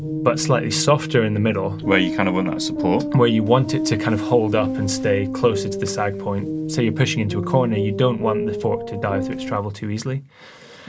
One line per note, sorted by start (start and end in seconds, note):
0.00 1.82 D#3
1.83 2.74 D#4
2.75 3.62 D4
3.62 4.53 D#4
4.57 5.46 C4
5.46 6.37 G3
6.38 7.28 D#3
7.28 7.73 F3
7.73 8.18 G3
8.19 8.62 G#3
8.62 9.07 A#3
9.10 9.56 C4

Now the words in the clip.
but slightly softer in the middle, Where you kind of want that support. where you want it to kind of hold up and stay closer to the sag point. Say you're pushing into a corner, you don't want the fork to dive through its travel too easily.